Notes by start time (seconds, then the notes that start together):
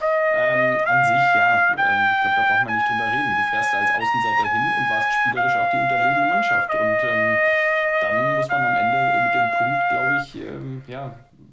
0.00 D#5
0.85 F5
1.77 G5
2.67 G#5
4.00 A#5
4.44 G#5
5.35 F5
6.68 D#5
8.48 F5